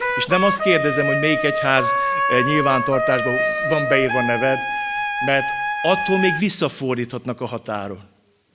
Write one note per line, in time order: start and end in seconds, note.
0.00 0.28 B4
0.29 0.59 C#5
0.59 1.74 D#5
1.74 2.91 C#5
2.91 4.08 D#5
4.08 6.40 G#5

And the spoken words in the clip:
És nem azt kérdezem, hogy melyik egyház eh, nyilvántartásban van beírva neved, mert attól még visszafordíthatnak a határon.